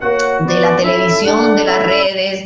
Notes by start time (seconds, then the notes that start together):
0.00 A#3 F#4 C#5 F#5
0.43 B3 B4 D5
0.81 C#4 E4 A4 E5
1.24 D4 F#5
1.66 C#4 E4 E5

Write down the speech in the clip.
de la televisión, de las redes,